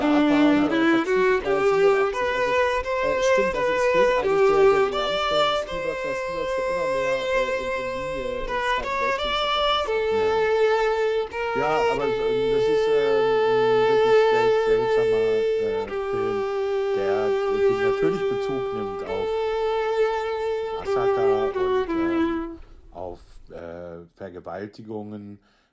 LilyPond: \new Staff \with { instrumentName = "violin" } { \time 4/4 \tempo 4 = 85 d'4 e'8 fis'8 g'4 b'4 | c''4 b'4 g'4 d''4 | c''1 | b'8 cis''8 d''4 a'2 |
ais'4 a'2.~ | a'2~ a'8 g'4.~ | g'2. a'4~ | a'4. g'4 fis'8 e'4 | }